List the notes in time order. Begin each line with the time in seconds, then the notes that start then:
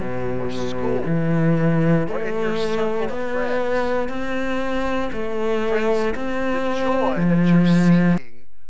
0.00 B2
1.05 E3
2.07 A3
3.09 B3
4.08 C4
5.12 A3
6.14 C4
7.16 F3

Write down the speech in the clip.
or school or in your circle of friends? Friends, the joy that you're seeking